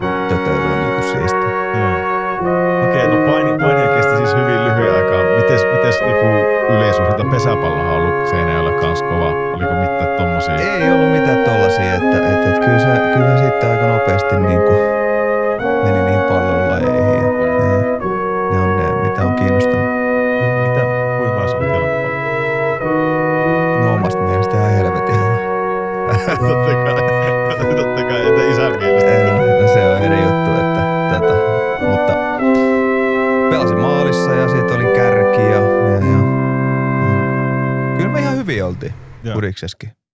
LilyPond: <<
  \new Staff \with { instrumentName = "trumpet" } { \time 4/4 \tempo 4 = 50 fis''4 cis''4 dis''4 f''8 fis''8 | dis''2 cis''2 | f''4 g''4 gis''8 g''8 f''4 | dis''4 fis''4 dis''4 cis''4 |
dis''2 e''4 dis''4 | cis''2 dis''4 b'4 | e''8 fis''8 g''4 fis''4 e''4 | d''2 c''2 | }
  \new Staff \with { instrumentName = "horn" } { \time 4/4 ais'2 c''4 cis''4~ | cis''4 c''4 gis'2 | cis''2 dis''4. cis''8 | c''4 cis''4 b'4 ais'4 |
b'2~ b'8 ais'8 b'4 | ais'2 b'4 fis'4 | b'2 c''8 d''8 g'4 | a'4 g'8 f'8 e'2 | }
  \new Staff \with { instrumentName = "trombone" } { \time 4/4 cis'4 fis'2 gis'4 | ais'4 gis'8 fis'8 f'2 | gis'4 ais'4 gis'2~ | gis'4 cis'4 dis'8 e'8 fis'4~ |
fis'2 e'4 fis'4~ | fis'2. dis'8 cis'8 | b4 e'4. d'8 c'4~ | c'4 b4 g2 | }
  \new Staff \with { instrumentName = "tuba" } { \time 4/4 fis2 f8 dis8 cis4 | fis4 gis4 cis2 | cis'4 c'8 ais8 c'4 cis'4 | gis4 ais4 b4 fis4 |
b4 b,4 cis4 dis8 e8 | fis2 b,4 b8 a8 | g8 fis8 e4 a8 b8 c'4 | f4 g4 c2 | }
>>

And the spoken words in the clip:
tötöily on niin kuin siistiä. Joo. Okei, no paini, painia kesti siis hyvin lyhyen aikaa. Mites, mites joku yleisurheilta pesäpallohan on ollut Seinäjoella kans kova? Oliko mitään tommosia? Ei ollut mitään tollasia, että, että, että kyllä, se, kyllä se sitten aika nopeasti niin kuin meni niihin palvelulajeihin ja, Joo. ja, ja ne on ne, mitä on kiinnostanut. Mitä, kuinka hyvä sä olit jalkapallossa? No omasta mielestä ihan helvetin hyvä. totta kai, totta kai, entä isän mielestä? Joo, no se on eri juttu, että tota, mutta pelasin maalissa ja siitä olin kärki ja, ja, ja, ja kyllä me ihan hyvin oltiin Joo. Kuriksessakin.